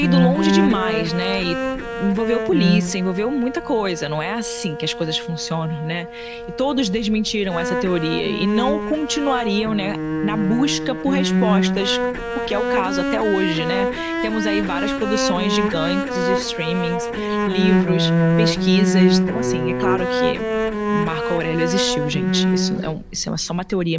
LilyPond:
\new Staff \with { instrumentName = "cello" } { \time 4/4 \tempo 4 = 84 f8 g8 a8 ais8 c'8 ais8 a8 f8 | ais1~ | ais2~ ais8 b8 ais8 gis8~ | gis8 ais4 dis2 fis8~ |
fis8 b8 ais8 b8 cis'8 dis'8 b8 e'8 | dis'8 cis'8 c'8 gis8 cis'8 b8 ais4 | gis8 fis8 e4 fis4 b,4 | b8 a8 gis8 ais8 b4 fis4 | }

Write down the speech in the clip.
ido longe demais, né? E envolveu polícia, envolveu muita coisa. Não é assim que as coisas funcionam, né? E todos desmentiram essa teoria e não continuariam, né, na busca por respostas o que é o caso até hoje, né? Temos aí várias produções gigantes de streamings, livros, pesquisas. Então, assim, é claro que Marco Aurélio existiu, gente. Isso é, um, isso é só uma teoria